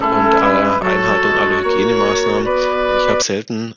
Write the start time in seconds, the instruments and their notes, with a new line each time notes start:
0.00 bassoon A3, clarinet C#4, oboe E4, flute A4
0.39 bassoon G#3, flute B4
0.80 bassoon F#3, clarinet F#4, oboe A4, flute C#5
1.21 bassoon G#3
1.62 bassoon A#3, oboe C#5
2.44 bassoon B3, oboe B4, flute D5